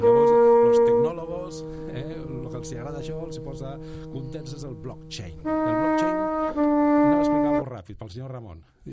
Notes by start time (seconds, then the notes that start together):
0.00 A#3
1.08 D#3
5.43 D#4
6.55 D4